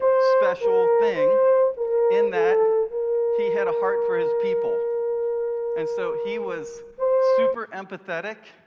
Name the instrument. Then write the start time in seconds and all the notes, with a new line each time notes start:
horn
0.00 C5
0.61 A#4
1.14 C5
1.76 A#4
2.32 A4
2.90 A#4
6.97 C5